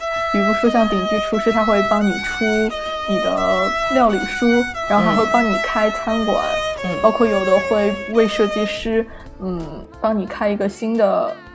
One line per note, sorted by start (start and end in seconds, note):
0.00 0.64 E5
0.64 1.32 D#5
1.33 2.01 E5
2.01 2.69 F#5
2.70 3.37 D#5
3.37 4.05 E5
4.09 4.74 F#5
4.74 6.08 E5
6.08 6.76 D#5
6.77 8.13 C#5
8.14 8.82 D#5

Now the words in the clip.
比如说像顶级厨师，他会帮你出你的料理书，然后还会嗯帮你开餐馆，嗯包括有的会为设计师，嗯，帮你开一个新的